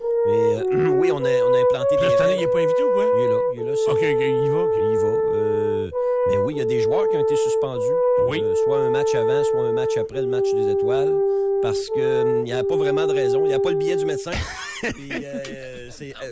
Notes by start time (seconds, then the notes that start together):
0.00 A#4
0.57 F#4
1.19 B4
1.77 C#5
2.37 B4
3.57 A4
5.91 B4
6.52 A4
7.73 B4
8.31 A4
10.12 G4
11.87 A4
12.49 G4